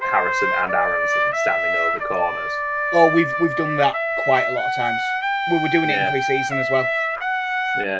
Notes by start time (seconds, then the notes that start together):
0.00 C5
0.68 D5
1.32 E5
1.99 D5
3.93 E5
4.57 F#5
5.22 G5
6.51 E5
7.20 F#5